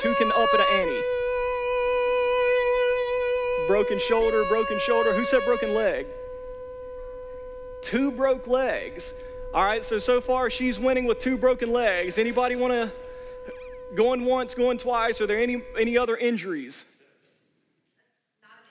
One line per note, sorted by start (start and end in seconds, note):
0.00 0.82 C#5
0.82 4.20 B4
4.21 5.88 C#5
5.88 16.02 B4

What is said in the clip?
Who can up it an ante? Broken shoulder, broken shoulder. Who said broken leg? Two broke legs. All right, so so far she's winning with two broken legs. Anybody want to going once, going twice? Are there any any other injuries?